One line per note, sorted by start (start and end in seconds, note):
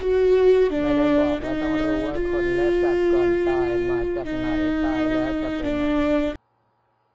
0.00 0.69 F#4
0.69 1.40 D4
1.41 2.12 D#4
2.14 4.24 F4
4.24 5.63 D#4
5.63 6.34 D4